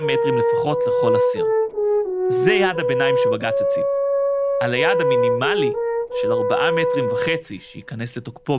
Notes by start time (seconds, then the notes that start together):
0.00 A#4
0.68 B4
1.35 A4
1.73 G#4
2.04 F#4
2.72 B4
3.40 C#5
4.74 B4
5.41 G#4
5.73 A#4
6.10 B4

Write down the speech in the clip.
מטרים לפחות לכל אסיר. זה יעד הביניים שבג"ץ הציב. על היעד המינימלי של ארבעה מטרים וחצי, שייכנס לתוקפו